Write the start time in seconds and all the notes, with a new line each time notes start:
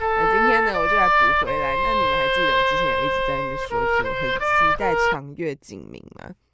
0.00 A4
0.73 D5
1.45 C5
3.70 A#4
4.03 C5
4.39 D5
4.79 A#4